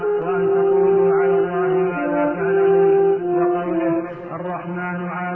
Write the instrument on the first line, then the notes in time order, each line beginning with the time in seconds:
horn
0.00 G#4
0.24 G4
1.49 F#4
1.95 D4
2.37 G4
3.19 F4
3.65 E4